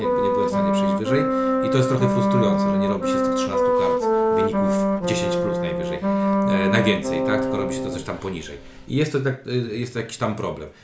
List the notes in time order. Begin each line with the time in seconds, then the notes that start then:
0.00 B3
0.50 G3
1.03 C4
1.98 G3
2.99 C4
3.50 B3
4.00 A3
4.51 G3
5.00 F3
6.00 G3
7.00 C3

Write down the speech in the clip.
Jakby nie byłem w stanie przejść wyżej i to jest trochę frustrujące, że nie robi się z tych 13 kart wyników 10 plus najwyżej, e, najwięcej, tak? Tylko robi się to coś tam poniżej. I jest to, tak, y, jest to jakiś tam problem.